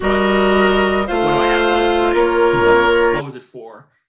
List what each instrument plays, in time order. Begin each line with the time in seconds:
0.00 bassoon G3, clarinet F#4, oboe A#4, flute D#5
1.07 bassoon A3, clarinet F4, oboe C5, flute F5
2.13 bassoon A#3, oboe A#4, flute C#5